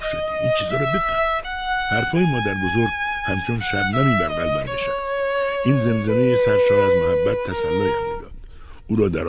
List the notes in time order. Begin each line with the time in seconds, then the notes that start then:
0.00 D#5
0.70 E5
1.44 F#5
2.15 G#5
3.60 F#5
3.93 E5
4.28 D#5
4.66 C#5
6.07 B4
7.49 A#4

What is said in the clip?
شدی این چیزا رو بفهم. حرفای مادر بزرگ همچون شبنمی بر قلبم نشست. این زمزمه سرشار از محبت تسلایم می‌داد. او را در